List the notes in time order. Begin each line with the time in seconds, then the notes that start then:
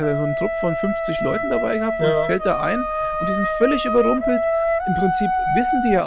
0.00 E5
2.39 D#5
4.19 E5
4.79 F#5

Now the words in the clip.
hat er so einen Trupp von 50 Leuten dabei gehabt ja. und fällt da ein und die sind völlig überrumpelt. Im Prinzip wissen die ja